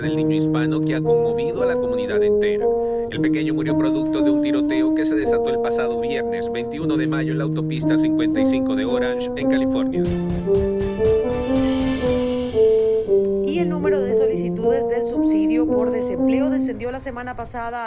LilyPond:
\new Staff \with { instrumentName = "tuba" } { \time 4/4 \tempo 4 = 115 dis2 ais4 b4 | gis4 ais4 dis4 dis'4 | d'4 dis'4 ais2~ | ais4 dis2 dis'4 |
c'4 b4 c'4 f4 | g4 a8 b8 c'4 b4 | a4 g4 f8 g8 a8 f8 | ais4 dis'4 b4 c'4 | }